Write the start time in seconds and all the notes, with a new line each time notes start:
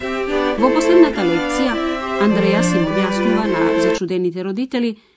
0.00 C4 G4 E5
0.27 B3 D4 D5
0.55 A3 E4 A4 C5
1.13 B3 D4 D5 F5
1.70 C4 E4 E5
2.00 G4 C5
2.29 F3 A4 D5
2.56 D4
2.86 G3 G4 B4
3.15 F4
3.42 A3 E4 A4 C5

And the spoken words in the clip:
Во последната лекција, Андреас им објаснува на зачудените родители